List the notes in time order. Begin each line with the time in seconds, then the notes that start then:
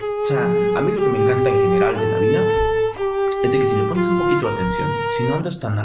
0.00 G#4
0.98 G4
1.95 A4
2.97 G4
3.95 F4
4.42 A#4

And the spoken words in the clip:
O sea, a mí lo que me encanta en general de la vida es de que si le pones un poquito de atención, si no andas tan a